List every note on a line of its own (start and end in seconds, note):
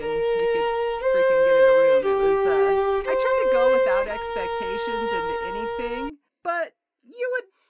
0.00 1.01 A#4
1.01 2.02 C5
2.02 3.04 G4
3.04 4.06 C5
4.08 6.10 A#4